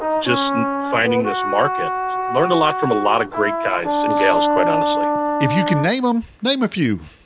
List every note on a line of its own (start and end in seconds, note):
0.00 0.25 D#4
0.25 1.02 C#4
1.03 1.24 B3
1.24 3.29 F#4
3.33 3.83 E4
3.83 5.88 D4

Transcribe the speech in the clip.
just finding this market. Learned a lot from a lot of great guys and gals, quite honestly. If you can name them, name a few.